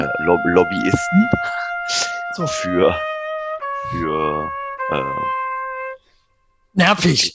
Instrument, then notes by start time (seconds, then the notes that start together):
trumpet
0.00 F5
2.39 D#5
3.60 C#5
4.78 C5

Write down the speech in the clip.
Äh, Lob Lobbyisten so. für, für äh, nervig.